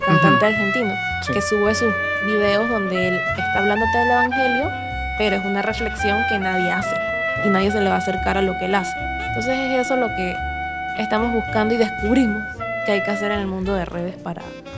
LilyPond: \new Staff \with { instrumentName = "trumpet" } { \time 4/4 \tempo 4 = 143 cis''4 e''4 fis''4 d''4~ | d''2. e''4 | fis''4 a''4~ a''16 g''8. fis''4~ | fis''2~ fis''16 g''4 fis''8.~ |
fis''16 e''2 fis''4.~ fis''16~ | fis''1~ | fis''1~ | fis''2 e''2 | }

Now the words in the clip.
cantante argentino, Sí. que sube sus videos donde él está hablándote del Evangelio, pero es una reflexión que nadie hace y nadie se le va a acercar a lo que él hace. Entonces es eso lo que estamos buscando y descubrimos que hay que hacer en el mundo de redes para,